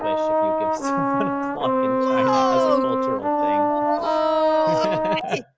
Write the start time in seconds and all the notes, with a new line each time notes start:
0.00 D#4
0.80 C#4
1.61 C4
3.21 D4
4.05 D#4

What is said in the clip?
wish if you give someone a clock in China as a cultural thing. Whoa. Okay.